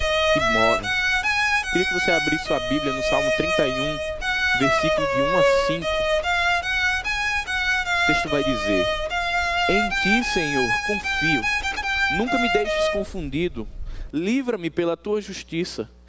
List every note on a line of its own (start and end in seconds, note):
0.00 0.39 D#5
0.39 0.80 E5
0.83 1.23 F#5
1.23 1.63 G#5
1.63 2.45 F#5
2.45 4.18 D#5
4.21 4.61 F#5
4.61 4.79 E5
4.79 4.97 D#5
4.97 5.79 C#5
5.81 6.22 D#5
6.23 6.62 F5
6.62 7.03 F#5
7.04 7.45 G#5
7.47 7.85 F#5
7.85 8.26 F5
8.27 9.08 D#5
9.10 9.90 F5
9.90 10.21 G5
10.21 11.03 G#5
11.03 11.42 G5
11.42 11.62 G#5
11.63 11.73 G5
11.76 11.83 G#5
11.83 12.23 G5
12.27 12.64 F5
12.64 13.05 D#5